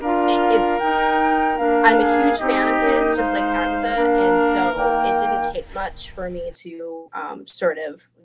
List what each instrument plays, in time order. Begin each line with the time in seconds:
0.00 bassoon D4, clarinet F4, oboe A#4, flute F5
0.79 clarinet D#4, bassoon D#4, flute G5
1.57 bassoon A#3, clarinet D4, flute F5
2.00 oboe G#4
2.37 bassoon C4, clarinet D#4, oboe G4, flute D#5
2.79 bassoon A#3
3.16 bassoon G#3, oboe C5, flute F5
3.94 bassoon A#3, clarinet D4, oboe A#4
4.74 bassoon D#3, clarinet A#3, flute G5